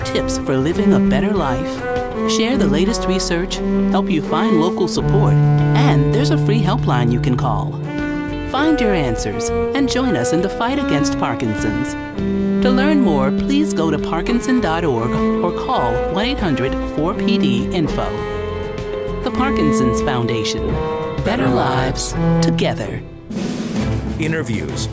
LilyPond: \new Staff \with { instrumentName = "double bass" } { \time 4/4 \tempo 4 = 84 c'4 g4 c'8 b8 a8 g8 | fis4 g4 a4 d4~ | d2. d'4 | b4 ais4 b4 cis'4 |
d'4 g2. | gis4 a4 b4 c'4 | g4 gis2 a4~ | a4 dis4 b,4 e4 | }